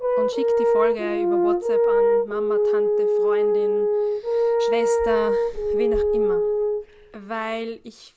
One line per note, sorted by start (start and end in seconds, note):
0.00 0.32 B4
0.32 0.97 A#4
0.99 1.61 F4
1.61 2.26 A#4
2.28 4.23 G#4
4.23 5.53 A#4
5.54 6.84 G#4